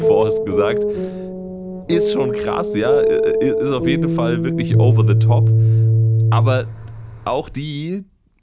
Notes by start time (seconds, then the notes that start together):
0.00 A3
0.49 G#3
0.94 F#3
1.89 G#3
2.84 A3
3.78 E3
4.70 A2